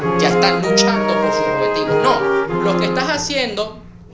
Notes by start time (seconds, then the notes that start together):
0.00 F3 C#4 G#4 C#5
0.30 C4 F5
0.62 G3 A#3 A#4 D#5
0.93 D#4 C#5
1.22 G#3 C5
1.58 G#4
1.86 D#3 A#4
2.18 C#4 G4
2.48 F3 C4 F4 G#4